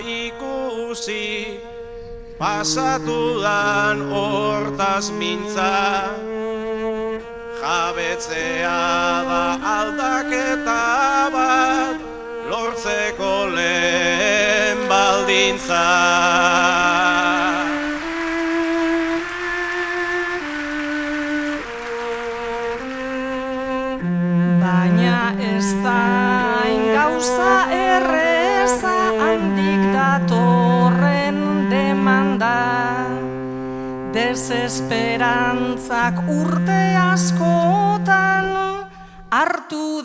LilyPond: \new Staff \with { instrumentName = "cello" } { \time 4/4 \tempo 4 = 50 ais2 dis4 cis4 | gis4 a4 ais4 c'4 | d'4 dis'4 ais4 c'4 | b4 c'4 d'4 e'4 |
f'4 d'4 ais4 c'4 | f4 g4 a8 b8 c'8 b8 | a8 g8 f4 g4 c4~ | c2 f2 | }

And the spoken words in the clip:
ikusi, pasatu dan hortaz mintza, jabetzea da aldaketa bat, lortzeko lehen baldintza. Baina ez da gauza erreza handik datorren demanda. Desesperantzak urte askotan hartu